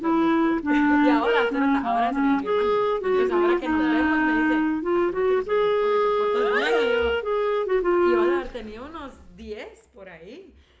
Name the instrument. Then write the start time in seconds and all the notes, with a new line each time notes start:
clarinet
0.00 E4
0.62 D4
1.22 A#4
1.51 C#4
1.82 A#3
2.10 C#4
2.43 G#4
3.01 F#4
3.29 F4
3.62 D#4
4.82 F4
5.12 F#4
5.45 G#4
6.65 A#4
7.22 G#4
7.66 F#4
7.82 F4